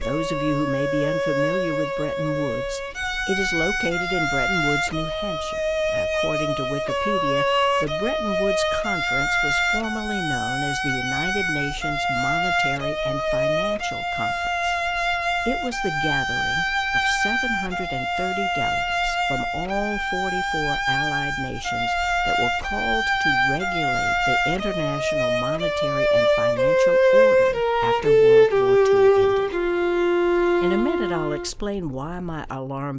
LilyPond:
\new Staff \with { instrumentName = "violin" } { \time 4/4 \tempo 4 = 61 cis''2. fis''4 | f''4 dis''2 cis''4 | dis''4 f''4 fis''2 | f''4 dis''4 f''2 |
g''2 f''2 | g''2 f''4 g''4 | f''4 dis''4 d''4 c''4 | ais'8 a'8 g'4 f'2 | }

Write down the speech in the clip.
those of you who may be unfamiliar with Bretton Woods, it is located in Bretton Woods, New Hampshire. According to Wikipedia, the Bretton Woods Conference was formerly known as the United Nations Monetary and Financial Conference. It was the gathering of 730 delegates from all 44 allied nations that were called to regulate the international monetary and financial order after World War II ended. In a minute, I'll explain why my alarm